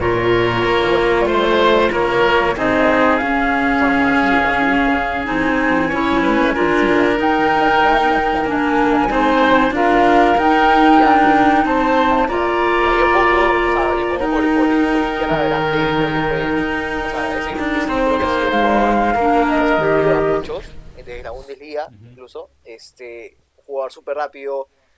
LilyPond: <<
  \new Staff \with { instrumentName = "flute" } { \time 4/4 \tempo 4 = 94 cis''2 c''4 cis''4 | dis''4 f''2.~ | f''16 gis''2. g''8.~ | g''4~ g''16 gis''2 f''8.~ |
f''16 g''2 a''4 ais''8.~ | ais''2~ ais''16 g''4.~ g''16~ | g''1~ | g''4 f''4. dis''4. | }
  \new Staff \with { instrumentName = "oboe" } { \time 4/4 ais'2 c''4 ais'4 | gis'1~ | gis'4~ gis'16 cis''8 b'8 ais'4.~ ais'16~ | ais'2~ ais'16 c''4 ais'8.~ |
ais'2~ ais'16 c''4 d''8.~ | d''2~ d''16 ais'4.~ ais'16~ | ais'1 | c''2 ais'2 | }
  \new Staff \with { instrumentName = "clarinet" } { \time 4/4 f'1 | dis'4 cis'2.~ | cis'16 dis'4 e'4 f'4 dis'8.~ | dis'4~ dis'16 d'4 dis'4 f'8.~ |
f'16 dis'2. f'8.~ | f'2~ f'16 dis'4.~ dis'16~ | dis'1~ | dis'2 d'4 g'4 | }
  \new Staff \with { instrumentName = "cello" } { \time 4/4 ais,4 ais4 a4 ais4 | c'4 cis'2.~ | cis'16 c'4 cis'4 d'4 dis'8.~ | dis'4~ dis'16 ais4 c'4 d'8.~ |
d'16 dis'4 d'4 c'4 ais8.~ | ais2~ ais16 dis'4.~ dis'16 | dis2 dis'4. d'8 | c'8 ais8 gis4 ais4 dis4 | }
>>